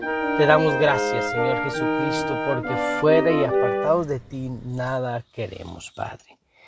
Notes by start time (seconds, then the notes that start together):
0.00 D#4 A#4 G5
0.20 D4
0.43 C4 C5
0.66 A#3
0.86 G#3 F5
1.32 A#3 D4 A#4
1.72 D#3 D#4 G5
2.18 D#4
2.62 B3 D4 D5 F5
3.06 C4 D#4 G4 D#5
3.26 F4 A4
3.46 G3 G4 B4 D5